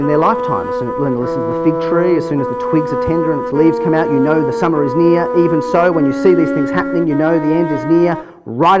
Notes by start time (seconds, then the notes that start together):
0.00 B3
1.20 E3
2.35 B3
3.53 A#3
4.72 B3
5.89 C#4
7.08 D#4